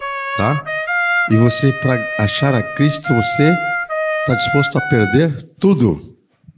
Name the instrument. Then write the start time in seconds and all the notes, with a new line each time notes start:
trumpet
0.00 C#5
0.65 D#5
0.86 F5
1.30 D#5
3.03 F5
3.88 D#5
4.29 F5
4.75 F#5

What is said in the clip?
Tá? E você, para achar a Cristo, você está disposto a perder tudo.